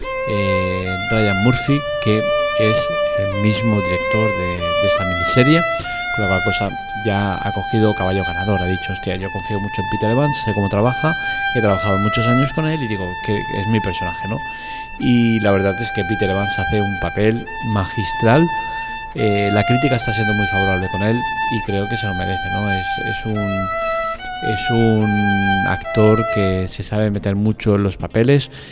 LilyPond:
\new Staff \with { instrumentName = "violin" } { \time 4/4 \tempo 4 = 72 c''4 f''4 d''2 | c''4. d''8 e''4 f''4 | g''2. a''4~ | a''4 g''4 e''4 a''4~ |
a''2 g''2~ | g''4 a''2 f''4 | g''4 a''4 g''2 | e''4 fis''4 g''4 e''4 | }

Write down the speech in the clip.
Ryan Murphy, que es el mismo director de, de esta miniserie, con la cual cosa ya ha cogido caballo ganador. Ha dicho, hostia, yo confío mucho en Peter Evans, sé cómo trabaja, he trabajado muchos años con él y digo que es mi personaje, ¿no? Y la verdad es que Peter Evans hace un papel magistral. Eh, la crítica está siendo muy favorable con él y creo que se lo merece, ¿no? Es, es un es un actor que se sabe meter mucho en los papeles